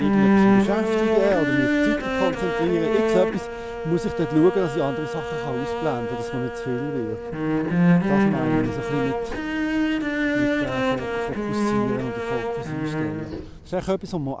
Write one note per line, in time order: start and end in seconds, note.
0.00 0.65 G3
0.65 1.31 A3
1.33 1.99 D4
2.00 2.33 C4
2.33 2.66 A#3
2.66 3.33 A3
3.33 7.32 A#3
7.32 7.65 D#3
7.70 8.01 F3
8.01 8.32 G3
8.32 8.65 D#3
8.65 9.31 A#3
9.35 10.01 D#4
10.01 10.68 D4
10.68 10.98 C4
10.98 11.31 A#3
11.35 11.99 G#3
11.99 12.65 A#3
12.65 13.32 D#3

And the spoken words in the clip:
irgendetwas beschäftige oder mich auf die Zeitung konzentriere, irgendetwas, muss ich dort schauen, dass ich andere Sachen kann ausblenden kann, dass man nicht zu viel wird. Das meine ich, so ein bisschen mit, mit äh, Fokussieren oder Fokus einstellen. Das ist eigentlich etwas, was wir